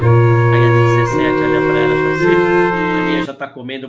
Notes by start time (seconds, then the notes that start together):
0.00 A#2 F4 A#4 C#5
1.06 D#3 F#4 C5
2.18 F3 F4 A4
2.72 D#4